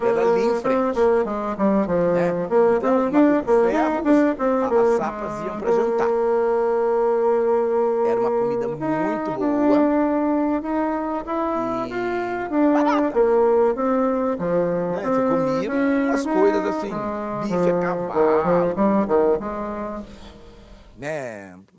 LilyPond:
\new Staff \with { instrumentName = "bassoon" } { \time 4/4 \tempo 4 = 96 ais4 c'8 ais8 gis8 g8 f4 | ais8 c'8 d'8 ais8 dis'8 d'8 c'8 ais8 | gis4 ais2.~ | ais2 dis'4 d'4~ |
d'4 dis'4 e'4 f'4 | d'4 ais4 c'4 f4 | c'4 cis'4 dis'4 gis4 | f4 dis8 f8 g8 dis8 gis4 | }